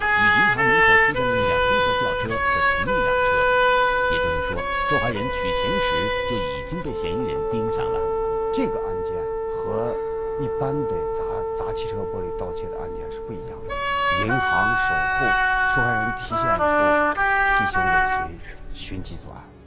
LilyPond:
\new Staff \with { instrumentName = "oboe" } { \time 4/4 \tempo 4 = 105 gis'4 a'4 b'2 | cis''4 b'2. | cis''4 b'2. | a'1~ |
a'1~ | a'1 | cis''4 fis'2.~ | fis'8 e'8 d'4 g'4 fis'4 | }